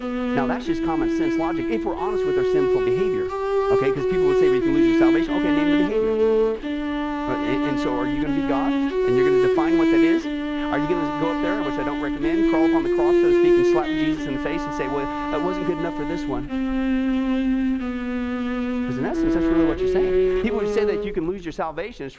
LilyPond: \new Staff \with { instrumentName = "viola" } { \time 4/4 \tempo 4 = 91 b4 e'2 fis'4~ | fis'4 g'4 fis'4 e'4 | d'4 a4 d'2~ | d'8 cis'4 fis'4 e'4 d'8~ |
d'2~ d'8 e'4 f'8~ | f'4 dis'8 d'2~ d'8~ | d'4 c'2 b4~ | b4 e4 fis4 gis4 | }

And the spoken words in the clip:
Now, that's just common sense logic if we're honest with our sinful behavior, okay? Because people would say, well, you can lose your salvation. Okay, name the behavior. Uh, and so, are you going to be God? And you're going to define what that is? Are you going to go up there, which I don't recommend, crawl up on the cross, so to speak, and slap Jesus in the face and say, well, it wasn't good enough for this one? Because in essence, that's really what you're saying. People would say that you can lose your salvation. It's